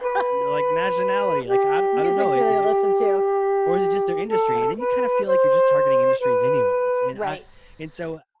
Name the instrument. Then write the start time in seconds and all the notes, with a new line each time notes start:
saxophone
0.00 B4
1.44 G4
4.26 A4
4.77 B4
5.26 C5
6.19 B4